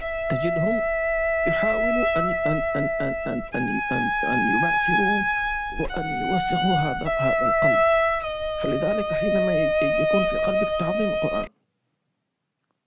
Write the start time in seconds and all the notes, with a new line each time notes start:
0.00 E5
3.51 G#5
5.89 F#5
7.05 E5
8.22 D#5